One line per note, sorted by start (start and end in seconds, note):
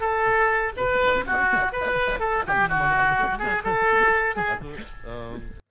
0.00 0.72 A4
0.76 1.24 B4
1.26 1.72 F#4
1.72 2.19 B4
2.19 2.43 A4
2.46 2.68 G4
2.68 3.38 F#4
3.38 3.62 G#4
3.63 4.35 A4
4.35 4.59 G#4